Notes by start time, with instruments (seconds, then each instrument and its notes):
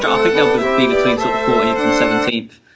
0.00 bassoon A3, trombone C4, violin A4 F#5
0.32 bassoon B3, trombone D4
0.57 bassoon C4, trombone E4, violin G4 E5
0.89 bassoon B3, violin D5
1.16 bassoon A3, trombone A4, violin C5 E5
1.75 bassoon D4, violin F#5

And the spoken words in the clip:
I think they'll be between sort of 14th and 17th.